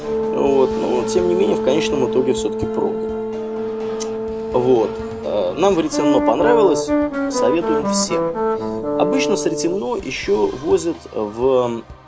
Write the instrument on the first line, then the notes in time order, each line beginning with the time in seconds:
bassoon
0.00 A3
5.90 D4
6.35 D3
6.86 D4
7.10 C#4
7.31 B3
7.61 A3
7.81 G3
8.08 E3
8.33 A3
8.57 A2
8.81 D3